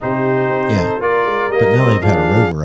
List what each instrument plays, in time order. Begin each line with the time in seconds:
0.00 tuba C3, trombone D#4, horn G4, trumpet C5
0.49 tuba C4
0.76 horn A4
1.00 tuba A#3, trombone F4, horn A#4, trumpet D5
1.25 tuba G#3
1.48 tuba G3, trombone A#3, trumpet D#5
1.78 trombone C4
2.01 tuba F3, trombone D4, horn G#4, trumpet F5